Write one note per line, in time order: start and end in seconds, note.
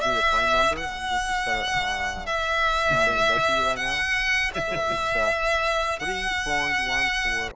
0.00 0.75 E5
0.76 2.26 F#5
2.26 3.76 E5
3.76 4.51 F#5
4.54 5.99 E5
5.99 7.49 F#5